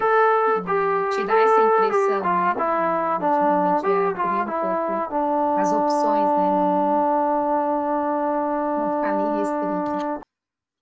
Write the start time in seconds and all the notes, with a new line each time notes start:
0.00 A4
0.67 G4
1.29 A4
1.90 G4
2.23 F4
2.58 E4
3.20 D4
3.83 G4
4.15 F4
4.47 E4
5.10 D4